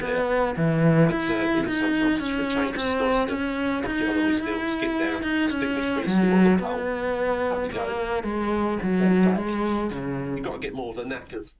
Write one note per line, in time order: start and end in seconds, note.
0.00 0.55 B3
0.56 1.10 E3
1.10 1.65 E4
1.66 2.19 D#4
2.19 2.74 C#4
2.76 3.28 C4
3.28 3.83 C#4
3.85 4.39 D#4
4.39 5.22 E4
5.22 5.50 D#4
5.50 6.05 C#4
6.06 6.59 F#3
6.59 7.69 B3
7.71 8.23 A#3
8.23 8.78 G#3
8.82 9.36 F#3
9.36 9.90 G#3
9.90 10.45 C#3